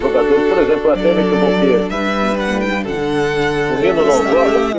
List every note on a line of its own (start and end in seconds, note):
0.00 3.81 D4
0.00 0.94 D4
0.00 0.95 F#4
0.00 0.94 A4
0.94 1.89 F#3
0.94 1.91 A4
0.94 1.89 D5
1.89 2.85 G3
1.89 2.83 B4
1.89 2.37 E5
2.39 2.60 F#5
2.60 2.83 G5
2.83 3.80 D3
2.83 4.26 A4
2.83 3.82 F#5
3.80 4.73 A3
3.80 4.73 C#4
3.80 4.73 E5
4.26 4.73 G4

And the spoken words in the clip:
jogadores, por exemplo, eu até me equivoquei aqui. O, o, o é, Nino não joga porque